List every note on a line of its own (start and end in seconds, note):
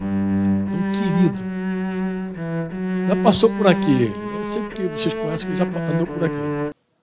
0.00 0.66 G2
0.66 1.33 G3
1.33 2.34 F#3
2.36 2.70 E3
2.71 3.37 F#3
3.37 4.02 G3
4.02 4.70 G#3
4.73 5.40 A3
5.40 5.72 F#3
5.72 6.06 E3
6.07 6.72 D3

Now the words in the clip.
É um querido. Já passou por aqui ele. Eu sei porque vocês conhecem que ele já andou por aqui.